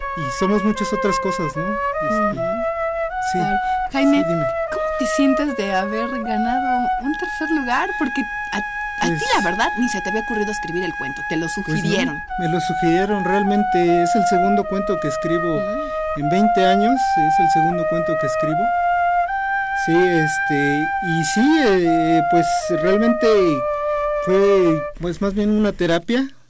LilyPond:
\new Staff \with { instrumentName = "flute" } { \time 4/4 \tempo 4 = 77 cis''4 c''4 cis''8 dis''8 e''4 | fis''4 e''4 dis''4 cis''4 | fis''4 gis''2.~ | gis''2.~ gis''8. fis''16~ |
fis''8. gis''8 fis''8 f''4 dis''4~ dis''16~ | dis''8. f''4 g''4 dis''4 f''16~ | f''8. g''2.~ g''16 | f''4 dis''4 d''2 | }